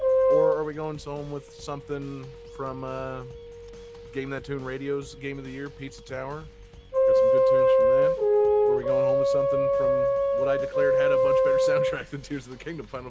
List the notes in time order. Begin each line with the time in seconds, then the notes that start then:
0.00 C5
0.61 A#4
6.92 C5
8.18 G#4
8.82 C#5
10.72 C5